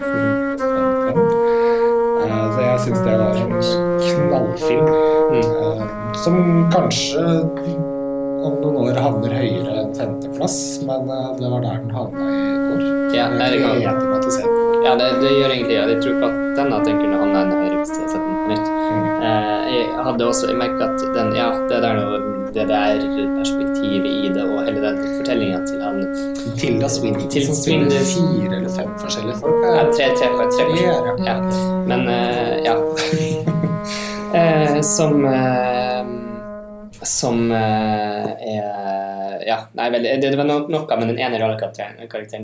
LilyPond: \new Staff \with { instrumentName = "bassoon" } { \time 4/4 \tempo 4 = 52 cis'8 c'8 ais4 gis8 fis8 f4 | dis4 gis4 cis2~ | cis2~ cis8 cis'4. | c'8 ais8 c'8 cis'4 d'4 dis'8~ |
dis'4. c'2 cis'8~ | cis'2. cis4 | fis4 gis8 ais8 b4 fis4 | dis4 gis2. | }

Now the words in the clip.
Mhm. Fun, fun. Eh, så jeg syns det var en knallfilm. Mm. Uh, som kanskje om noen år havner høyere enn femteplass, men eh, det var der den havna i år. Ja, det jeg gleder meg til å se den på nytt. Ja, det, det gjør egentlig ja. Jeg tror ikke at den at den kunne havna enda høyere hvis de hadde sett den på nytt. Mm. Eh, jeg hadde også, jeg merker at den, ja, det der noe, det der perspektivet i det, og hele den fortellinga til han Tilda Swinton Til som spiller fire eller fem forskjellige folk. ja, tre, tre, tre, Tre, tre ja. Ja. Okay. Men eh, ja. eh, som eh, som eh, er Ja, nei, vel, det, var no, noe med den ene rollekarakteren karakteren